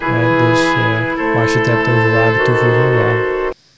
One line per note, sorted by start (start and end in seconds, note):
0.00 1.17 E3
0.00 2.36 E4
0.00 1.16 G#4
0.00 1.17 B4
1.16 2.36 A3
1.16 3.51 A4
1.16 3.52 C5
2.36 3.52 D#3
2.36 3.52 F#4